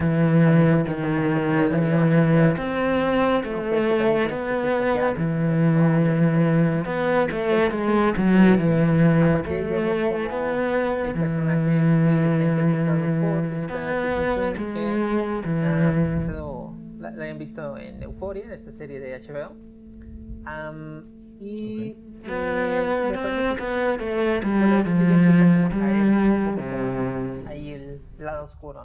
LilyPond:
\new Staff \with { instrumentName = "cello" } { \time 4/4 \tempo 4 = 70 e4 dis4 e4 c'4 | a4 b4 e2 | b8 a8 gis8 fis8 e4 a4 | b4 e2. |
b4 gis4 e4 a4~ | a1~ | a2 b4 c'8 b8 | a8 g8 f4 g4 c4 | }